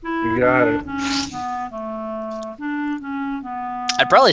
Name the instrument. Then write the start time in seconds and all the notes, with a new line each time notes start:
clarinet
0.02 E4
0.40 D4
0.84 C#4
1.30 B3
1.70 A3
2.58 D4
3.00 C#4
3.42 B3